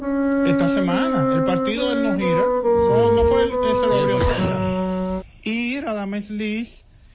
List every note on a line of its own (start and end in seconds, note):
0.00 0.86 C#4
0.86 1.73 C4
1.75 2.19 C#4
2.19 2.62 B3
2.62 3.48 A#3
3.48 4.35 B3
4.36 5.22 F#3